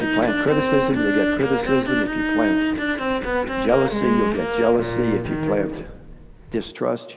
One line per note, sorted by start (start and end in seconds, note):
0.00 0.23 D#4
0.25 0.48 D4
0.48 0.94 C4
0.94 1.39 D4
1.41 1.64 A#3
1.65 1.86 C4
1.86 2.06 D4
2.06 2.74 D#4
2.77 2.99 D4
2.99 3.21 C4
3.24 3.47 B3
3.47 3.69 C4
3.69 3.90 A#3
3.90 4.35 G#3
4.35 4.79 A#3
4.79 5.24 A#2
5.27 5.72 D#3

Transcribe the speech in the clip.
you plant criticism, you'll get criticism. If you plant jealousy, you'll get jealousy. If you plant distrust,